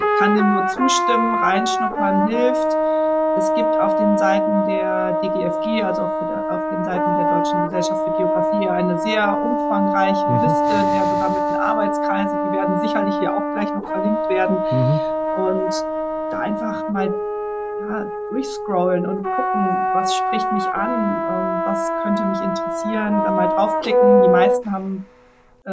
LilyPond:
\new Staff \with { instrumentName = "trombone" } { \time 4/4 \tempo 4 = 78 gis'8 fis'8 f'4 fis'8 d'8 dis'4~ | dis'1~ | dis'4 d'4 dis'2 | d'1~ |
d'2 dis'2~ | dis'2 gis'2~ | gis'4 fis'2 e'4~ | e'2 dis'4 b4 | }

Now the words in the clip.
kann dem nur zustimmen, reinschnuppern hilft. Es gibt auf den Seiten der DGFG, also auf, den Seiten der Deutschen Gesellschaft für Geografie, eine sehr umfangreiche mhm. Liste der gesammelten Arbeitskreise. Die werden sicherlich hier auch gleich noch verlinkt werden. Mhm. Und da einfach mal ja, durchscrollen und gucken, was spricht mich an, ähm, was könnte mich interessieren, dann mal draufklicken. Die meisten haben äh,